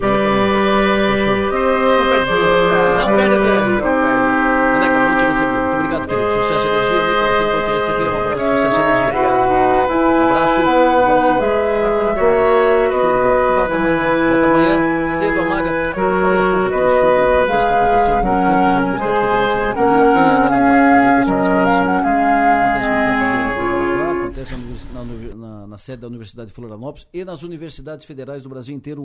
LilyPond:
<<
  \new Staff \with { instrumentName = "flute" } { \time 4/4 \tempo 4 = 79 d''2 dis''4 d''4~ | d''4 c''2. | dis''2. e''4 | fis''4 gis''4 fis''4 e''4~ |
e''4 dis''4 gis''2~ | gis''4 cis''4 dis''4 f''4 | fis''8. gis''4~ gis''16 fis''4 f''4 | dis''8 f''16 fis''16 f''4 dis''8 cis''4. | }
  \new Staff \with { instrumentName = "oboe" } { \time 4/4 b'2 c''2 | b'4 g'2. | c''2. cis''4 | b'1 |
cis''4 b'2. | gis'8 b'8 ais'4 b'2 | ais'4 c''4 ais'4 gis'4 | ais'4 gis'2. | }
  \new Staff \with { instrumentName = "clarinet" } { \time 4/4 g'2. gis'4 | g'8. f'16 dis'2. | gis'1 | fis'4 e'4. dis'8 gis'4 |
fis'2 e'2~ | e'4 fis'2 gis'4 | cis'4 gis'4 cis'2~ | cis'2 c'4 f'4 | }
  \new Staff \with { instrumentName = "bassoon" } { \time 4/4 g2 c'4 f4 | g4 c'2. | gis2. cis'8 dis'8 | e'8 dis'8 e'4 b4 gis4 |
ais4 b4 e2~ | e4 fis4 b4 gis4 | fis4 gis4 ais8 c'8 cis'4 | fis4 gis2 cis4 | }
>>